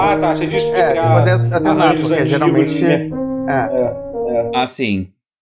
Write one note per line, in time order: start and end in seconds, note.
0.00 0.50 D#3
0.51 1.02 A#3
1.02 1.54 A#2
1.55 3.10 D#3
3.11 3.62 C4
3.62 4.13 C#4
4.13 4.64 A#3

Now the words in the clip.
ah, tá, você disse de É, criar poder alternar, arranjos porque antigos, geralmente... né? É. Ah, sim.